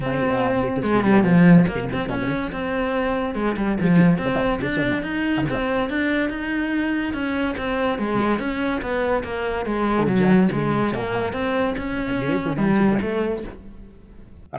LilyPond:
\new Staff \with { instrumentName = "cello" } { \time 4/4 \tempo 4 = 143 c'2 gis8 g8 f4 | ais8 c'8 cis'4 c'2 | gis8 g8 f4 c'4 d'4 | dis'4 c'4 d'4 dis'4~ |
dis'4 cis'4 c'4 gis4 | cis'4 b4 ais4 gis4 | fis4 gis4 ais4 c'4 | cis'2 g4 a4 | }